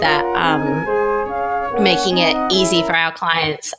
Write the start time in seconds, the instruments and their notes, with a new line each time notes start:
0.00 tuba C#4, saxophone F4, flute A#4 F5
0.21 flute F#5
0.40 tuba C4, saxophone D#4, flute G#4 G#5
0.65 flute A#4
0.83 tuba G#3, saxophone G#4, flute C5
1.25 tuba C#4, flute C#5 F5
1.70 tuba A#3, saxophone C#4, flute F#5
2.09 tuba C4, saxophone D#4, flute D#5 G#5
2.32 flute F#5
2.51 tuba C#4, saxophone E4, flute G#4 E5
2.73 flute A#4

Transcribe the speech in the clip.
that um, making it easy for our clients.